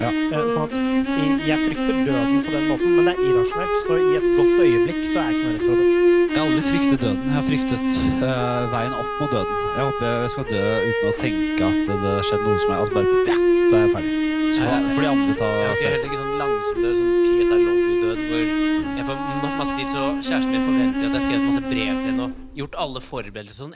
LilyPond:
\new Staff \with { instrumentName = "viola" } { \time 4/4 \tempo 4 = 86 dis'8 ais8 c'8 cis'8 dis'8 c'8 cis'8 dis'8 | f'8 fis'8 gis'8 fis'8 f'4 dis'4 | f'4 dis'8 cis'8 c'2 | gis'2. ais'4 |
dis'4 gis'4. fis'8 f'4 | dis'4 cis'4 ais'4 gis'4 | f'2 dis'4 cis'4~ | cis'4 c'4 cis'4 c'4 | }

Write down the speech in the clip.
Ja. Eh, Sånn at jeg frykter døden på den måten, men det er irrasjonelt. Så i et godt øyeblikk så er jeg ikke noe redd for å dø. Jeg har aldri fryktet døden. Jeg har fryktet eh, veien opp mot døden. Jeg håper jeg skal dø uten å tenke at det har skjedd noe som er Altså bare ja, da er jeg ferdig. Så får, Eh, de andre ta Jeg har ikke selv. heller ikke sånn langsom død, sånn PSI love you-død, hvor jeg får masse tid, så kjæresten min forventer at jeg har skrevet masse brev til henne og gjort alle forberedelser sånn.